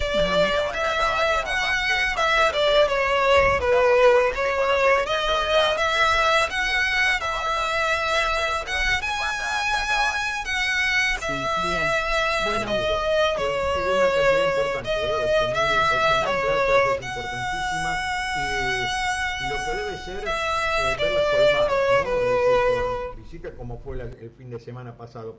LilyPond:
\new Staff \with { instrumentName = "violin" } { \time 4/4 \tempo 4 = 83 d''4 e''4 fis''4 e''8 d''8 | cis''4 b'4 cis''4 dis''4 | e''4 fis''4 e''2 | fis''8 gis''2 fis''4 e''8~ |
e''4. dis''4 cis''4.~ | cis''8 dis''4 e''4 cis''4 fis''8~ | fis''1 | e''4 d''4 cis''8 b'4. | }